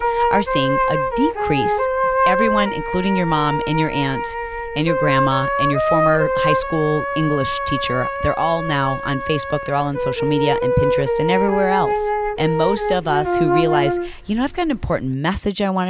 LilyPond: \new Staff \with { instrumentName = "flute" } { \time 4/4 \tempo 4 = 136 ais'4 c''4. ais'8 gis'4 | c''2 ais'2~ | ais'2. c''4 | cis''4 dis''4 c''4 cis''4~ |
cis''1~ | cis''2~ cis''8 b'8 ais'4 | b'4 ais'4 gis'2 | ais'4 gis'8 fis'8 f'2 | }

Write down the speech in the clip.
are seeing a decrease. Everyone, including your mom and your aunt and your grandma and your former high school English teacher, they're all now on Facebook, they're all on social media and Pinterest and everywhere else. And most of us who realize, you know, I've got an important message I want